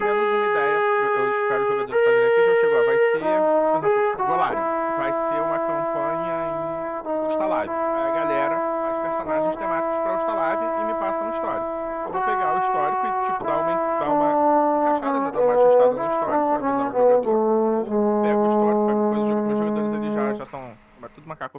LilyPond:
\new Staff \with { instrumentName = "trombone" } { \time 4/4 \tempo 4 = 94 gis'2. ais'4~ | ais'4 dis'4 gis'8 fis'8 e'4~ | e'2. dis'4 | e'2~ e'8 dis'8 e'4~ |
e'2. fis'4~ | fis'4 e'4 d'4. cis'8 | b4 e'8 d'8 cis'8 b8 a4 | gis1 | }